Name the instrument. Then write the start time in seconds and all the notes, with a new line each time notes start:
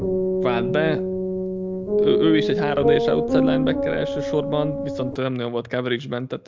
tuba
0.00 F#3
1.86 G#3
2.81 A#3
3.28 C4
3.72 C#4